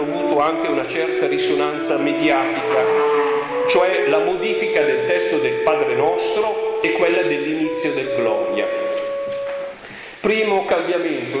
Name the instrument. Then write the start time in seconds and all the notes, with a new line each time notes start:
horn
0.00 D4
0.42 E4
0.86 F#4
1.73 E4
2.58 A4
3.47 B4
3.89 G#4
4.36 A4
7.61 B4
8.04 C#5